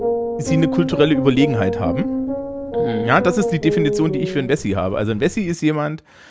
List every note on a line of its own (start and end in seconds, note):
0.00 0.45 A#3
0.45 0.90 C4
0.91 1.12 C#4
1.12 1.35 C4
1.38 1.83 A#3
1.83 2.27 C4
2.27 2.72 C#4
2.72 3.17 A#3
3.17 3.39 B3
3.39 3.61 A#3
3.61 4.06 G#3
4.07 4.52 F#3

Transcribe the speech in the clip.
sie eine kulturelle Überlegenheit haben. Mhm. Ja, das ist die Definition, die ich für einen Wessi habe. Also ein Wessi ist jemand,